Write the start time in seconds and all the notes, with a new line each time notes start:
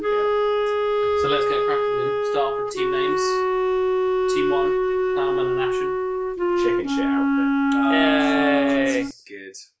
0.00 G#4
2.74 F#4
6.36 F4
6.82 C#4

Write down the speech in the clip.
Mm. So let's get cracking then. Start off with team names. Team one, Plowman and Ashen. Chicken shit outfit. Oh, Yay. that's good.